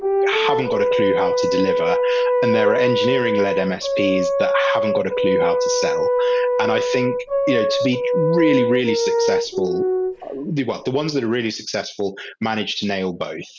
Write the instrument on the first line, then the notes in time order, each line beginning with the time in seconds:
horn
0.00 G4
0.32 A4
0.63 B4
3.80 C#5
5.08 B4
7.27 C#5
7.92 B4
8.84 A#4
9.52 F#4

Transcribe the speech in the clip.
haven't got a clue how to deliver, and there are engineering-led MSPs that haven't got a clue how to sell. And I think you know to be really really successful uh, the, well, the ones that are really successful manage to nail both.